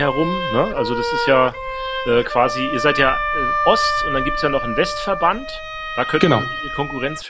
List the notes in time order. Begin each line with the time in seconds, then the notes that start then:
0.00 C5
0.74 A#4
1.53 C5
2.29 D5
5.32 D#5